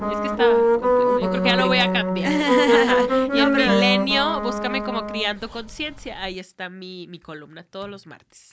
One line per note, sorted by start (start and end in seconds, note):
0.00 0.37 G#3
0.37 0.78 A#3
0.81 1.20 B3
1.20 2.43 F#3
2.46 2.65 B3
2.65 2.86 A#3
2.87 3.07 B3
3.08 3.27 C4
3.27 3.65 C#4
3.65 4.06 G3
4.07 5.31 G#3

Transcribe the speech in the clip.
Es que está complejo. Un Yo poco creo que ya lo voy a cambiar. Ajá. Y No, en pero- Milenio, búscame como Criando Conciencia. Ahí está mi, mi columna todos los martes.